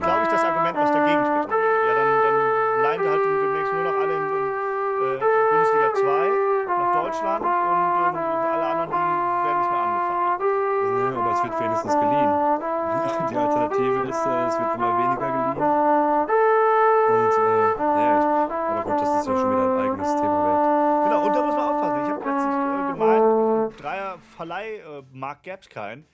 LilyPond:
\new Staff \with { instrumentName = "trombone" } { \time 4/4 \tempo 4 = 81 e'4 d'4 a'2 | g'2. a'4 | g'4 f'8 e'8 f'4 e'4 | f'2 g'4 f'8 e'8 |
d'4 e'4 d'8 g'8 e'4 | f'8 e'8 d'4 a'2 | d'4 e'8 d'8 c'4 d'4~ | d'2 cis'4 a4 | }